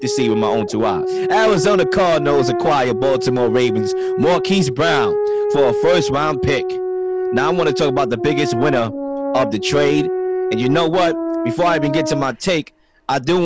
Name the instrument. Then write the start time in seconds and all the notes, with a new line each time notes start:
horn
0.00 G#4
0.70 F#4
2.06 F4
2.75 F#4
4.79 G#4
6.17 F#4
8.15 F4
8.86 C#4
9.54 F#4
10.92 E4
11.58 D#4